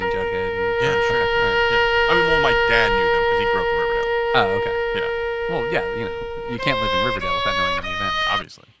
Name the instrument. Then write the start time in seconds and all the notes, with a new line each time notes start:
oboe
0.00 A#4
6.58 C5
7.19 C#5
7.82 D#5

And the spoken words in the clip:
and Jughead and Yeah, friends- sure. Okay. All right. Yeah, I mean, well, my dad knew them because he grew up in Riverdale. Oh, okay. Yeah, Well, yeah, you know, you can't live in Riverdale without knowing any of them. obviously.